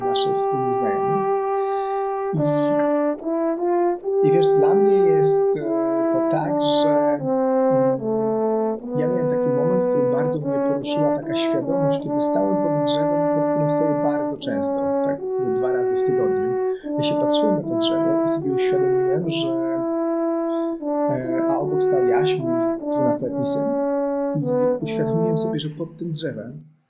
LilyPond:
\new Staff \with { instrumentName = "horn" } { \time 4/4 \tempo 4 = 75 g'2. d'4 | e'8 f'8 g'2 e'4 | d'4 c'4 a4 b4~ | b4 cis'8 d'8 e'8 cis'8 d'4~ |
d'2 cis'4 fis'4~ | fis'4 d'4 e'4 fis'4 | e'2 d'8 e'8 fis'4 | e'8 d'8 cis'4. b8 a4 | }